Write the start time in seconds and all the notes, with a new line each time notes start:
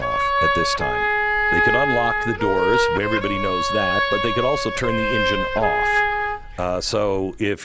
0.00 C#5
0.79 G#4
2.39 A#4
3.01 C5
3.20 C#5
4.82 C5
5.61 G#4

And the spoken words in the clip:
off at this time. They could unlock the doors, everybody knows that, but they could also turn the engine off. Uh, so if